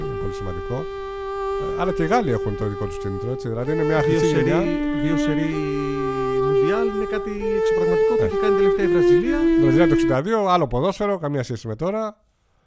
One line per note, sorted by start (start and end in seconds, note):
0.00 3.65 G4
3.65 4.58 A4
4.64 5.51 D4
5.51 7.36 G4
7.40 8.31 A4
8.31 8.77 G4
8.81 9.24 F4
9.24 10.15 E4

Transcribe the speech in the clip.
Είναι πολύ σημαντικό. Ε, Αλλά και οι Γάλλοι έχουν το δικό τους κίνητρο. Έτσι. Δηλαδή είναι μια Δύο χρυσή γενιά. σερί, δύο σερί Μουντιάλ είναι κάτι εξωπραγματικό. Το Έτσι. έχει κάνει τελευταία η Βραζιλία. Η Βραζιλία το 62, άλλο ποδόσφαιρο, καμία σχέση με τώρα.